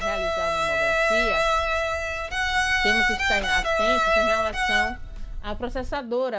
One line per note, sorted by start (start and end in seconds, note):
0.00 2.30 E5
2.30 3.18 F#5
3.18 3.40 G5
3.42 3.64 F#5
3.64 4.52 E5
4.52 4.96 F#5